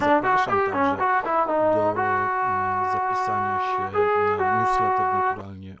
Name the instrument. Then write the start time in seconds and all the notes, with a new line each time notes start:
trombone
0.00 D4
0.23 F#4
0.49 G4
0.73 C#4
0.99 F#4
1.25 E4
1.47 D#4
1.95 F#4
3.93 G#4
4.38 F#4